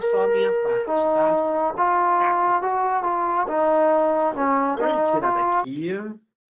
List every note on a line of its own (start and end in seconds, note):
0.00 0.87 A#4
0.87 1.74 D#4
1.77 2.62 F4
2.62 3.03 F#4
3.03 3.46 F4
3.47 4.34 D#4
4.34 4.78 C#4
4.80 5.22 D#4
5.22 5.64 F4